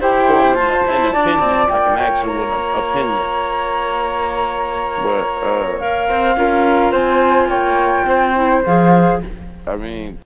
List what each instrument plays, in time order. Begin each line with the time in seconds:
0.00 cello E4, clarinet G4, flute C5 G5
0.54 cello F4, clarinet F4, flute A5
0.86 cello E4
1.12 cello D4, flute D5
1.39 cello C4
1.68 cello A#3, flute G5
1.98 flute C#5
2.27 flute A#5
5.79 clarinet A#4, flute F5
6.08 cello C4, flute C5
6.36 cello C#4, clarinet F4, flute A#4
6.91 cello C4, flute C5 G#5
7.47 cello A#3, flute C#5 G5
8.04 cello C4, flute C5
8.35 clarinet E4
8.65 cello F3, clarinet G#4, flute F5